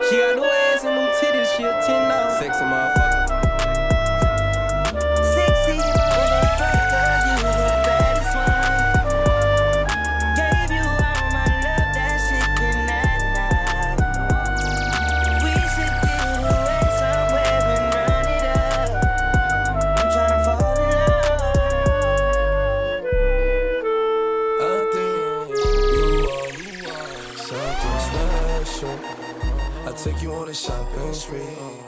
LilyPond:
\new Staff \with { instrumentName = "clarinet" } { \time 4/4 \tempo 4 = 73 b'8 cis''8 d''4 e''4 fis''4 | e''2 d''4 e''4 | fis''4 e''4 fis''4 d''4 | gis''4 a''2.~ |
a''4 fis''2. | e''2. fis''4 | e''4 d''4 cis''2 | b'4 a'2 gis'4 | }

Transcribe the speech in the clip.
She got no ass and no titties, she a 10 now. Sexy motherfucker. Sexy take you on a shopping spree.